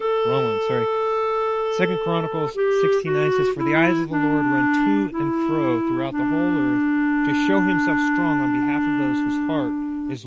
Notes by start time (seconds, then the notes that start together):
0.00 A4
2.54 G4
3.02 F#4
3.55 E4
4.09 D4
5.09 E4
6.09 D4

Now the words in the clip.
wrong one. Sorry. Second Chronicles sixteen nine says, "For the eyes of the Lord run to and fro throughout the whole earth to show Himself strong on behalf of those whose heart is